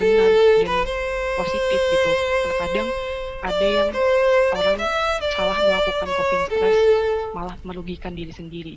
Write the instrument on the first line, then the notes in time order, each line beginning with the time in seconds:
violin
0.00 A4
0.65 B4
0.85 C5
3.47 D5
3.93 C5
4.55 D5
4.78 E5
5.20 D5
6.05 C#5
6.49 A4